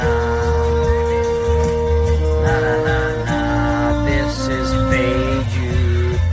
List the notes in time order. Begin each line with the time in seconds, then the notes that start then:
0.00 A#3
2.17 D#3
3.27 D4
4.35 C4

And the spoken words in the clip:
fade you